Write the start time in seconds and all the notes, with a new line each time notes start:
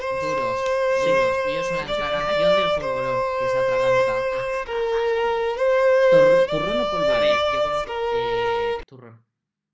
0.00 C5
1.87 D5
2.81 C5
4.66 A#4
5.57 C5
6.47 D5
7.87 A#4